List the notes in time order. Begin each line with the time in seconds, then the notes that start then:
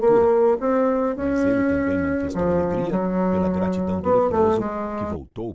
0.00 A#3
0.59 C4
1.16 C#4
2.34 F3
2.91 F#3
4.02 B3
4.30 A3
4.58 G#3